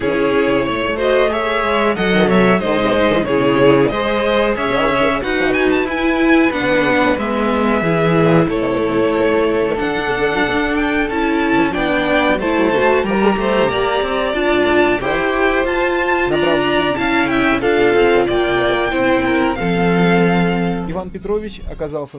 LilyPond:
<<
  \new Staff \with { instrumentName = "violin" } { \time 4/4 \tempo 4 = 92 cis''4. dis''8 e''4 fis''8 e''8 | dis''4 cis''4 dis''4 e''4 | fis''8 gis''16 a''16 gis''4 fis''4 e''4~ | e''4 cis''2 fis''4~ |
fis''8 g''8 a''4 g''4 a''4 | ais''2 a''4 g''4 | a''4 ais''4 a''8 g''8 f''4 | g''2 f''2 | }
  \new Staff \with { instrumentName = "violin" } { \time 4/4 gis'4 cis''8 c''8 cis''4 dis''8 cis''8 | c''4 gis'4 c''4 cis''4 | b'1 | gis'4 a'2.~ |
a'2 d''4 c''4 | ais'8 c''8 d''2 c''4~ | c''4 d''4 f''8 e''8 a'4 | d''4 c''8 ais'8 a'2 | }
  \new Staff \with { instrumentName = "viola" } { \time 4/4 e'4. fis'8 gis'4 a'4 | dis'4 e'4 gis'2 | fis'4 e'4 d'4 b4 | e'2. d'4~ |
d'4 e'4 d'4 e'8 fis'8 | g'2 f'4 g'4 | f'2 e'4 f'4~ | f'4 e'4 c'2 | }
  \new Staff \with { instrumentName = "cello" } { \time 4/4 cis'4 a4. gis8 fis4 | gis4 cis4 gis4 cis'4 | dis'4 e'4 b4 gis4 | e4 a2 d'4~ |
d'4 cis'4 b4 a4 | g8 a8 ais8 c'8 d'4 e'4 | f'4 d'4 cis'4 d'8 c'8 | ais4 c'4 f2 | }
>>